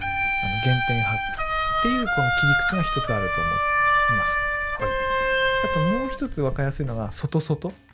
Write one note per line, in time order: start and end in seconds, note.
0.00 1.37 G5
1.37 2.06 D#5
2.06 2.72 F5
2.72 3.07 D#5
3.07 4.79 D5
4.79 6.17 C5